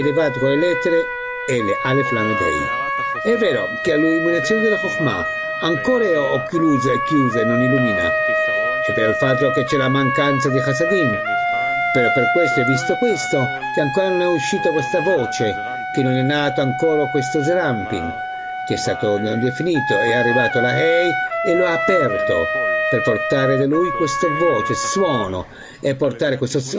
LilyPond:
\new Staff \with { instrumentName = "trumpet" } { \time 4/4 \tempo 4 = 76 b'2 cis''2 | dis''1~ | dis''16 cis''4 dis''2~ dis''8.~ | dis''16 cis''4 dis''4 f''4.~ f''16~ |
f''16 fis''4 gis''2 fis''8.~ | fis''1~ | fis''4 gis''4 fis''4 e''4 | dis''2 cis''2 | }